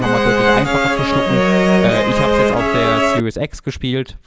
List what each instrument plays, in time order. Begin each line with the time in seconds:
0.00 cello G#3, viola G#4, violin C5 F#5
0.64 cello C#4, violin C#5 F5
0.96 violin D#5
1.25 cello F#3, viola A#4
1.92 cello G#3, viola G#4, violin C5
2.53 cello C#4, violin C#5 E5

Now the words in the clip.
nochmal deutlich einfacher zu schlucken. Äh, ich habe es jetzt auf der Series X gespielt.